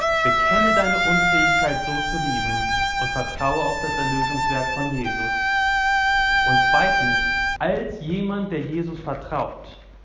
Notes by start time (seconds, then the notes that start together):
0.00 E5
0.83 F5
1.67 G5
3.38 A5
5.04 G5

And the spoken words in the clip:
bekenne deine Unfähigkeit so zu lieben und vertraue auf das Erlösungswerk von Jesus. Und zweitens, als jemand, der Jesus vertraut,